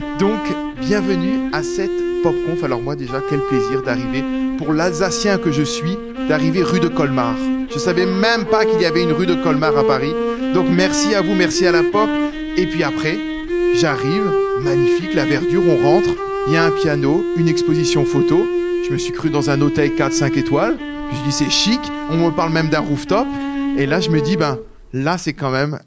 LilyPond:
\new Staff \with { instrumentName = "viola" } { \time 4/4 \tempo 4 = 78 d'4 c'4 f'2 | g'4 c'4 ais2 | c'8 ais8 c'4 ais4 a8 ais8 | c'8 a8 ais8 c'8 d'8 dis'8 f'8 d'8 |
dis'4. f'8 g'4 f'8 dis'8 | f'4 g'4 f'2~ | f'4 e'2 d'4~ | d'2 cis'4 a4 | }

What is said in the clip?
Donc, bienvenue à cette PopConf. Alors moi déjà, quel plaisir d'arriver, pour l'Alsacien que je suis, d'arriver rue de Colmar. Je savais même pas qu'il y avait une rue de Colmar à Paris. Donc merci à vous, merci à la Pop. Et puis après, j'arrive, magnifique, la verdure, on rentre, il y a un piano, une exposition photo. Je me suis cru dans un hôtel 4-5 étoiles. Je me suis dit, c'est chic. On me parle même d'un rooftop. Et là, je me dis, ben, là, c'est quand même